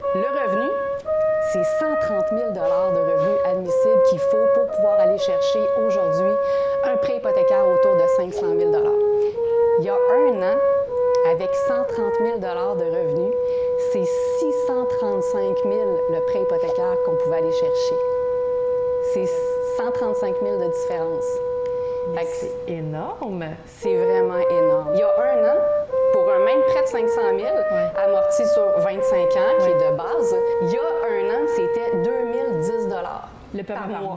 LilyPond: \new Staff \with { instrumentName = "horn" } { \time 4/4 \tempo 4 = 58 cis''4 dis''4. cis''4 c''8 | cis''8 dis''8 cis''2 c''4 | gis'4 ais'8 b'8 cis''8 b'8 cis''8 ais'8 | b'1~ |
b'1~ | b'2. ais'8 c''8 | d''4 c''4 ais'8 dis''8 d''4 | c''4 ais'2. | }